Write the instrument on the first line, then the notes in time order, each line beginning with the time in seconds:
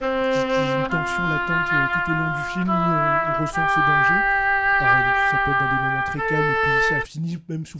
oboe
0.00 C4
0.89 F4
2.66 E4
3.52 G4
6.17 A4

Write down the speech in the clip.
qui, qui- une tension latente euh, tout au long du film où on, on ressent ce danger. Alors ça peut être dans des moments très calmes, et puis ça finit même sous